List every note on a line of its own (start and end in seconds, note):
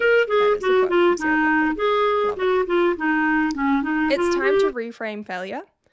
0.00 0.27 A#4
0.27 0.56 G#4
0.60 0.87 F#4
0.87 1.17 F4
1.17 1.75 D#4
1.75 2.34 G#4
2.35 2.65 F#4
2.66 2.95 F4
2.97 3.54 D#4
3.54 3.82 C#4
3.82 4.11 D#4
4.15 4.41 F4
4.41 4.70 G4